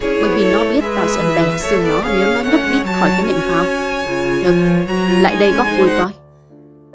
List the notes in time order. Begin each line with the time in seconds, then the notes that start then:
0.00 C#4 E4 G#4 C#5
0.21 B3
0.37 A3 A4
0.79 G#3 G#4 B4 E5
1.19 E3
1.61 A3 A4 C#5
1.81 B3 D5
2.02 C#4 G#4 C#5 F5
2.43 A3 C#4 F#5
2.64 G#3
2.84 F#3 F#4 A5
3.23 C#4 G#5
4.04 C#3 F4
4.45 F3
4.86 F#3 F#4 A#5
5.06 F4
5.27 G#3 D#4 G#5
5.46 C#4
5.64 D#4
5.71 C5
5.86 F#5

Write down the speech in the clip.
Bởi vì nó biết tao sẽ bẻ xương nó nếu nó nhấc đít khỏi cái nệm phao. Được, lại đây góp vui coi.